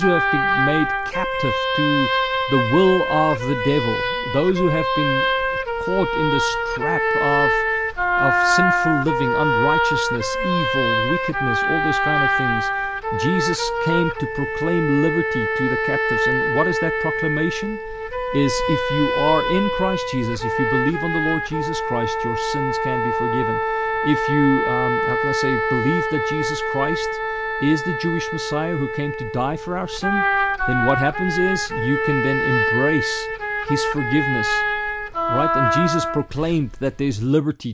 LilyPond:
\new Staff \with { instrumentName = "oboe" } { \time 4/4 \tempo 4 = 53 g'4 c''2 b'4 | c''4 ais'4 a'4 f'4 | ais'4 c''4 g'4. a'8 | ais'8 a'2.~ a'8 |
b'2 a'8 gis'8 a'4~ | a'1~ | a'2~ a'8 g'8 fis'8 gis'8 | a'4. gis'16 a'16 gis'4 e'4 | }